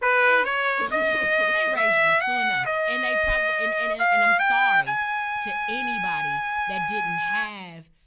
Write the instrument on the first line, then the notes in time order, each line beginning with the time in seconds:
trumpet
0.01 B4
0.45 C#5
0.90 D#5
1.76 E5
2.21 F#5
2.65 D#5
3.98 F5
4.39 G5
4.85 G#5